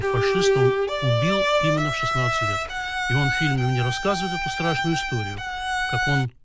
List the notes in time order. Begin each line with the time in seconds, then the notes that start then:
0.01 G4
0.88 D5
1.77 E5
2.69 F#5
3.57 G5
5.37 F#5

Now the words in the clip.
фашиста он убил именно в 16 лет. И он в фильме мне рассказывает эту страшную историю, как он